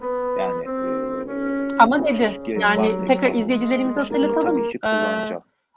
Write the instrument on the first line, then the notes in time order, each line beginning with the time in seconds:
bassoon
0.00 B3
0.64 C4
1.25 C#4
1.89 C#3
2.54 F#3
3.48 G#3
4.10 A#3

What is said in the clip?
Yani e, Ama dedi yani tekrar izleyicilerimize hatırlatalım. Ee,